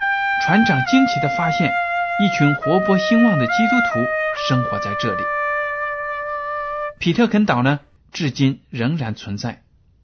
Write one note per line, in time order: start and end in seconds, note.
0.00 0.86 G5
0.86 2.60 F5
2.61 3.48 D#5
3.48 3.91 F5
3.91 4.34 D#5
4.36 6.96 D5